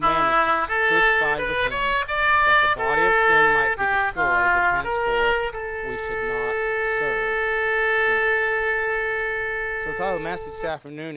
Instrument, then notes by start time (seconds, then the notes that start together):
oboe
0.01 E4
0.68 A4
1.38 B4
1.70 C#5
2.08 D5
2.77 A4
3.77 G4
4.15 F4
4.83 A#4
5.52 A4